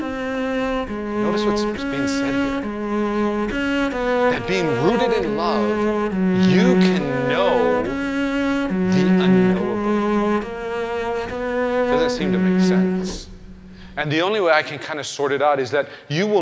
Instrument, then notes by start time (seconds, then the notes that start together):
cello
0.00 C4
0.88 G#3
1.76 C#4
2.62 G#3
3.51 C#4
3.91 B3
4.36 A#3
5.25 G#3
6.11 F#3
6.98 B3
7.85 C#4
8.69 F#3
9.58 G#3
10.42 A#3
11.30 B3
12.20 F#3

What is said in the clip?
But notice what's being said here that being rooted in love, you can know the unknowable. Doesn't seem to make sense. And the only way I can kind of sort it out is that you will